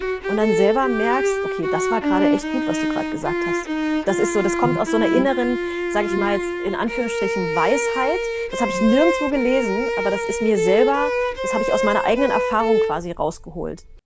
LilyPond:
\new Staff \with { instrumentName = "violin" } { \time 4/4 \tempo 4 = 148 fis'8 g'8 a'4 g'2 | fis'4 d'4 dis'2 | f'4 dis'4 f'2 | e'4 f'2.~ |
f'4 ais'2.~ | ais'4 c''2 ais'4~ | ais'2 a'4 b'4 | c''2 b'4 a'4 | }